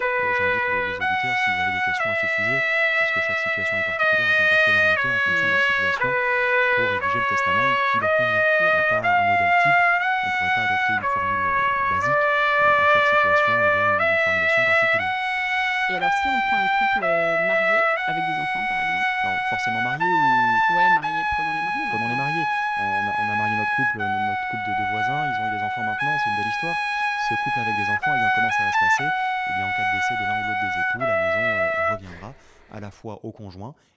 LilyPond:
\new Staff \with { instrumentName = "trumpet" } { \time 4/4 \tempo 4 = 60 b'4 fis''4 e''2 | dis''4 cis''4 b'4 cis''4 | dis''4 f''4 fis''4 cis''4 | d''2 e''4 fis''4 |
g''4 e''4 fis''2 | a''4 gis''2. | fis''2 gis''2 | fis''8 gis''16 a''16 fis''2 e''4 | }